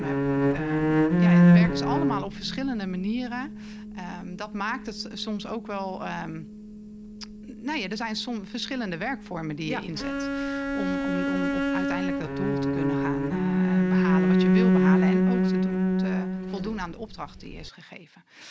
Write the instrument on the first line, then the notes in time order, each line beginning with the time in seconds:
cello
0.00 C#3
0.57 D#3
1.10 F3
1.68 C#3
2.22 G#3
9.99 C#4
12.22 C#3
13.30 F#3